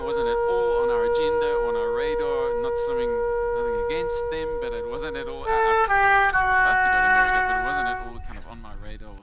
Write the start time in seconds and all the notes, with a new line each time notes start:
0.00 A#4
5.45 A4
5.88 G4
6.32 F#4